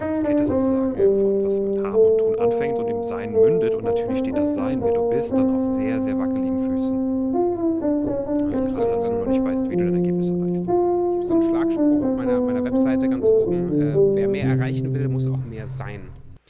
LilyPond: \new Staff \with { instrumentName = "tuba" } { \time 4/4 \tempo 4 = 125 dis'8 d'8 c'4 g2 | a4 ais2 a4 | ais8 c'8 d'8 c'8 ais4 c'4~ | c'2.~ c'16 f'8 e'16~ |
e'16 d'8 cis'8 d'8 c'8 ais4 c'8.~ | c'16 f2 f'4~ f'16 e'8~ | e'8 d'8 c'8 b4 c'4 a8 | f8 d8 g4 c2 | }